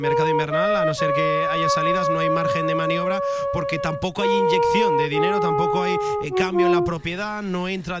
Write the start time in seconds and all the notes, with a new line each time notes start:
0.00 A#4
0.49 D#5
0.95 C#5
4.18 A#4
5.09 G#4
6.26 F#4
6.48 F4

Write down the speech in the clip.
mercado invernal, a no ser que haya salidas, no hay margen de maniobra porque tampoco hay inyección de dinero, tampoco hay eh, cambio en la propiedad, no entra